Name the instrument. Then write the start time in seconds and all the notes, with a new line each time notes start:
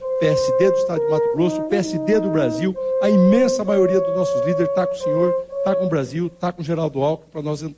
horn
0.00 C5
0.92 A#4
1.36 D#4
1.69 F4
1.80 D#4
2.74 C5
3.63 C#5
4.99 C5
5.49 C#5